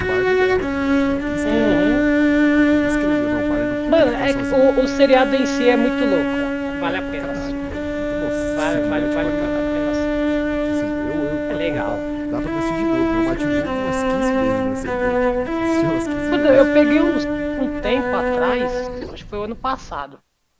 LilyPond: \new Staff \with { instrumentName = "cello" } { \time 4/4 \tempo 4 = 101 fis'4 cis'4 d'2~ | d'2. cis'4~ | cis'1~ | cis'4 d'2.~ |
d'1~ | d'4 e'4. d'8 c'4~ | c'4 b4 e'4 d'4~ | d'2 b2 | }